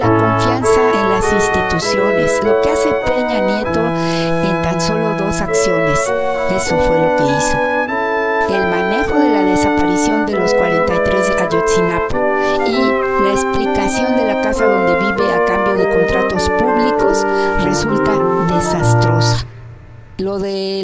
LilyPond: <<
  \new Staff \with { instrumentName = "trumpet" } { \time 4/4 \tempo 4 = 99 a'4 cis''4 dis''4 e''4 | fis''2 gis''2~ | gis''4 e''4 fis''2 | gis''4 a''4 g''4 fis''4~ |
fis''4 e''4 d''4 c''4 | d''8. f''16 e''8 c''8 g''2 | f''4 d''4 dis''4 d''8 c''8 | ais'2 a'4 ais'4 | }
  \new Staff \with { instrumentName = "horn" } { \time 4/4 e'4 a'2 b'4 | cis''4 b'2.~ | b'4 cis''2 b'4~ | b'4 a'2.~ |
a'4 b'2 a'4 | g'2. c''4~ | c''4 ais'2 a'4~ | a'8 g'8 f'8 g'4 f'4. | }
  \new Staff \with { instrumentName = "trombone" } { \time 4/4 cis'4 e'4 fis'4 e'4~ | e'4 dis'4 e'2~ | e'2 fis'8 e'8 d'4~ | d'4 e'2 d'4~ |
d'4 b4 e'2 | d'4 c'4. d'8 dis'4 | c'4 f'4 ais8 c'8 d'4~ | d'4. c'4 d'16 dis'16 d'4 | }
  \new Staff \with { instrumentName = "tuba" } { \time 4/4 a,4 a4 gis8 fis8 gis4 | a4 b4 e2~ | e4 a4 ais4 b4~ | b4 cis'2 d'4~ |
d'4 gis2 a4 | b4 c'2. | a4 ais4 g4 fis4 | g4 d8 dis8 f4 ais,4 | }
>>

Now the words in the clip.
la confianza en las instituciones. Lo que hace Peña Nieto en tan solo dos acciones, eso fue lo que hizo. El manejo de la desaparición de los 43 de Ayotzinapa y la explicación de la casa donde vive a cambio de contratos públicos resulta desastrosa. Lo de